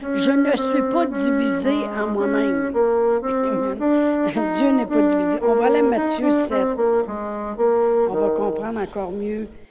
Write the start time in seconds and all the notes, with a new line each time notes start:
0.00 C#4
0.56 C4
1.10 C#4
1.62 G#3
2.18 C#4
2.73 A#3
3.21 C4
3.79 D4
4.33 D#4
4.88 D4
5.40 A#3
5.95 D#4
6.21 D4
6.50 C4
6.76 A#3
7.07 G#3
7.57 A#3
8.11 D#3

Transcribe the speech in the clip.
Je ne suis pas divisé en moi-même. Amen. Dieu n'est pas divisé. On va aller à Matthieu 7. On va comprendre encore mieux